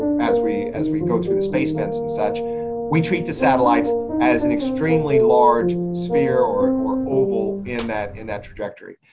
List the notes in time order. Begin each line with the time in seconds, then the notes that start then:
0.00 D4
0.25 A#3
0.75 D#3
1.00 F3
1.26 G3
1.50 D#3
1.74 A#3
3.39 C4
3.62 D4
3.84 A#3
4.09 D#4
4.39 D4
4.59 C4
4.88 A#3
5.09 A3
5.60 F3
6.09 A#3
6.59 C4
7.10 G3